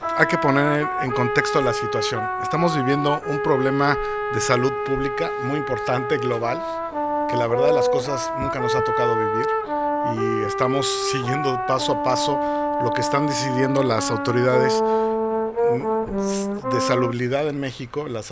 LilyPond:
\new Staff \with { instrumentName = "trombone" } { \time 4/4 \tempo 4 = 112 e'4. fis'8 gis'2 | fis'2 gis'2~ | gis'1 | e'4 d'4 b4 e'4 |
a'2 d'4 g'4~ | g'4 fis'4 d'2~ | d'2 cis'4 a4~ | a4 ais8 a8 g4 c'4 | }